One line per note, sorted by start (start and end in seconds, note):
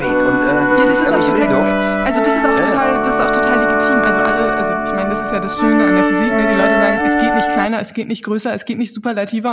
0.00 0.67 B2
0.00 2.08 D4
0.00 1.38 F#4
0.00 1.40 B4
0.67 1.02 B3
1.08 1.40 A3
1.38 2.08 G3
1.38 2.07 B4
1.38 2.44 E5
2.08 2.76 A3
2.08 2.77 C#4
2.08 2.78 A4
2.45 6.28 D5
2.76 5.55 D3
2.76 5.56 A3
2.76 5.56 F#4
5.56 6.25 D4
5.56 7.66 A4
6.25 6.99 A3
6.25 6.95 C#4
6.25 6.96 E5
6.96 7.67 D4
6.96 7.66 F#5